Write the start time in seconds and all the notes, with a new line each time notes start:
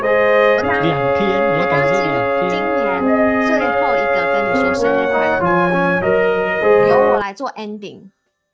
0.00 G#3 G#4 C5 D#5
0.60 C#4 C#5 F5
2.99 C4 D#5
3.06 D#5
3.59 C#4 F5
3.65 C#5
4.52 C4
4.77 A#3 C#4 F#5
5.12 D#4
5.40 F3 F4 G#5
5.71 C#4
6.00 F#3 A#4 D#5
6.34 A#4
6.61 G#3 G#4 C5
6.89 F#4